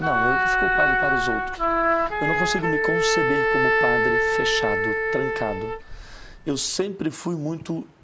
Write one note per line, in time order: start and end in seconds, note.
0.00 1.57 F#4
1.57 2.09 E4
2.09 2.61 G#4
2.61 5.80 A4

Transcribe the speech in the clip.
Não, ele ficou padre para os outros. Eu não consigo me conceber como padre fechado, trancado. Eu sempre fui muito